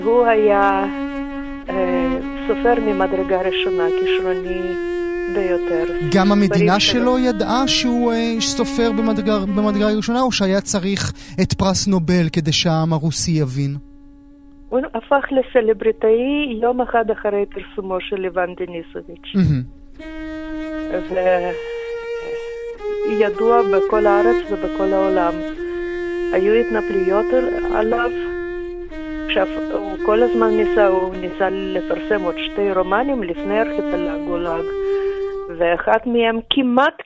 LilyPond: \new Staff \with { instrumentName = "viola" } { \time 4/4 \tempo 4 = 54 cis'4. c'8 cis'4 fis'4 | f'2 dis'4. cis'8~ | cis'8 c'8 cis'2.~ | cis'1~ |
cis'2 dis'4 ais'4~ | ais'8 gis'8 g'8 f'8 dis'4 f'4~ | f'2 dis'4 f'4 | dis'2 d'4 g'4 | }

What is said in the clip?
הוא היה אה, סופר ממדרגה ראשונה, כישרוני ביותר. גם המדינה שלו ידעה שהוא אה, סופר במדרגה, במדרגה ראשונה, או שהיה צריך את פרס נובל כדי שהעם הרוסי יבין? הוא הפך לסלבריטאי יום אחד אחרי פרסומו של איוון דניסוביץ'. Mm-hmm. וידוע בכל הארץ ובכל העולם. היו התנפלויות עליו. עכשיו, הוא כל הזמן ניסה, הוא ניסה לפרסם עוד שתי רומנים לפני ארכיפלג גולאג. ואחת מהם כמעט